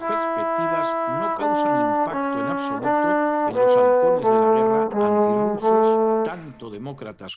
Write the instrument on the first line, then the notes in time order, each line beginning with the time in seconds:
trombone
0.00 E4
1.39 D4
2.12 C#4
2.83 D4
3.53 B3
4.21 A3
4.92 G#3
5.60 A3